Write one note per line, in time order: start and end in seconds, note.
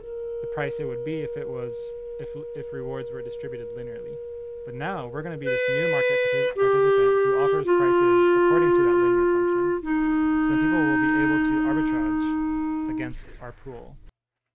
0.00 5.43 A#4
5.43 6.53 B4
6.55 7.64 G4
7.64 9.82 F4
9.82 13.09 D#4